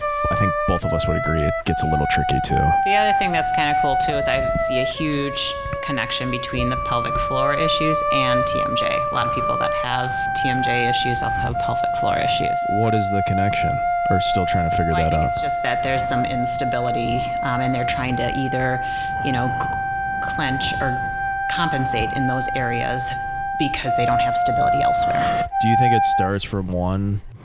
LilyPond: \new Staff \with { instrumentName = "flute" } { \time 4/4 \tempo 4 = 73 d''4 e''4 fis''4 g''4 | fis''4 e''4 cis''2 | d''1 | g''2 f''2~ |
f''1~ | f''2 g''2~ | g''1~ | g''4 f''2 g''4 | }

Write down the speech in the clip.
I think both of us would agree, it gets a little tricky too. The other thing that's kind of cool too is I see a huge connection between the pelvic floor issues and TMJ. A lot of people that have TMJ issues also have pelvic floor issues. What is the connection? Or still trying to figure Well, I that think out? it's just that there's some instability, um, and they're trying to either, you know, clench or compensate in those areas because they don't have stability elsewhere. Do you think it starts from one